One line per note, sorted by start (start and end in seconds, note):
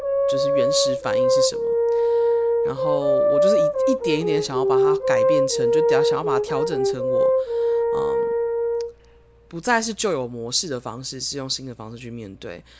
0.00 0.99 C#5
1.02 1.51 C5
1.51 2.75 A#4
2.75 3.00 C5
3.00 3.74 D5
3.74 3.98 C5
4.00 4.20 A#4
4.20 4.45 G#4
4.51 4.99 G4
4.99 5.49 C5
5.49 6.21 A#4
6.21 6.45 G#4
6.47 6.71 A#4
6.71 6.96 G4
6.97 7.46 C5
7.46 8.95 A#4